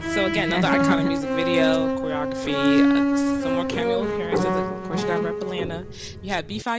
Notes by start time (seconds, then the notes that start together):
0.00 E4
0.62 C#4
1.21 C4
2.47 C#4
3.40 C4
3.75 A#3
4.02 G#3
4.36 F#3
4.96 G#3